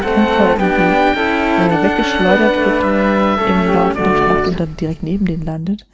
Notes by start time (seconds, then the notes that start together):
0.00 A3 C4 A4 F#5
0.56 B3 D4 G4 G5
1.14 C#4 E4 A4
1.70 D4 F#5
1.99 C#4
2.26 B3 B4
2.55 A3
2.82 G3 E5
3.36 A3 C#4 A4
3.66 G4
3.94 D3 A3 F#4 D5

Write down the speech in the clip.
Kämpfer irgendwie äh, weggeschleudert wird im Laufe der Schlacht und dann direkt neben den landet.